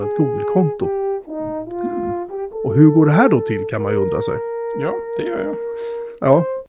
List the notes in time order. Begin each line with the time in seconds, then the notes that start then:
0.00 G#4
0.79 G4
1.27 D#4
1.66 F4
2.29 G4
2.51 A4
3.76 A#4
6.23 C5